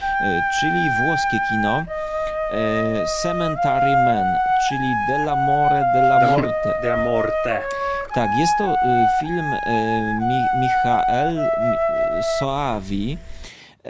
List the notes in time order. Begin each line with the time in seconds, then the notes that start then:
0.00 G5
1.86 D#5
3.55 F5
4.12 F#5
4.69 G#5
5.26 F#5
5.80 F5
6.38 D#5
7.49 C#5
8.10 G#5
8.65 F#5
9.23 G#5
10.18 F#5
11.35 E5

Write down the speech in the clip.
e, czyli włoskie kino. e, Cemetery Man, czyli Delamore della Morte. Della Morte. Tak, jest to y, film Mi Michael Soavi,